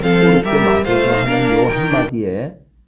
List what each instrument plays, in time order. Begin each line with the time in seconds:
0.00 cello F3, viola C4, violin A4 F5
0.43 cello G3, viola G4, violin A#4 E5
0.84 cello A3, viola F4, violin C5 F5
1.11 viola D#4
1.25 cello A#3, viola D4, violin A#4
1.67 cello D#3, viola D#4, violin G5
1.88 viola D4